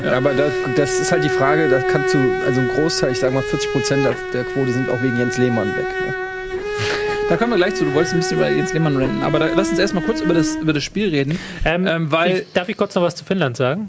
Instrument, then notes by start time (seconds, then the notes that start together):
cello
0.00 F#4
3.28 G#4
4.12 F#4
6.59 G#4
7.37 F#4
9.07 E4
9.86 D#4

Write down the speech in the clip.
Aber da, das ist halt die Frage, da kannst du, also ein Großteil, ich sage mal 40 Prozent der, der Quote sind auch wegen Jens Lehmann weg. Ne? Da kommen wir gleich zu. Du wolltest ein bisschen über Jens Lehmann renten. Aber da, lass uns erstmal kurz über das, über das Spiel reden. Ähm, Ähm, weil- ich, darf ich kurz noch was zu Finnland sagen?